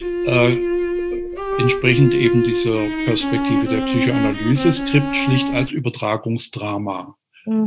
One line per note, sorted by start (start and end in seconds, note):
0.01 1.36 F4
1.36 1.82 G4
1.82 2.73 F4
2.73 3.19 D#4
3.20 3.65 C#4
3.65 4.10 C4
4.10 4.32 C#4
4.33 4.55 D#4
4.55 4.75 C4
4.75 5.66 C#4